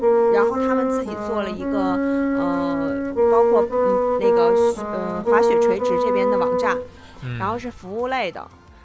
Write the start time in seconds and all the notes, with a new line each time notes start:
0.00 A#3
0.52 C4
1.05 G#3
1.57 C#4
3.14 A#3
3.69 B3
4.20 A#3
4.75 G#3
5.23 A#3
5.77 B3